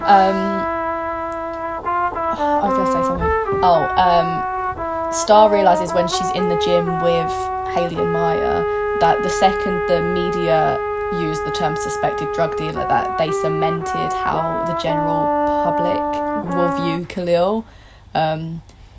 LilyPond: \new Staff \with { instrumentName = "trombone" } { \time 4/4 \tempo 4 = 113 e'2.~ e'8 f'8 | e'8 d'8 c'4 a'8 g'8 fis'4~ | fis'4 e'4 dis'4 e'8 fis'8 | gis'4 fis'2 gis'4~ |
gis'1~ | gis'1 | fis'4 g'4 fis'4 e'4 | d'2. cis'4 | }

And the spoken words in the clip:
Um, I was gonna say something. Oh, um, Star realizes when she's in the gym with Haley and Maya that the second the media used the term suspected drug dealer, that they cemented how the general public will view Khalil. Um,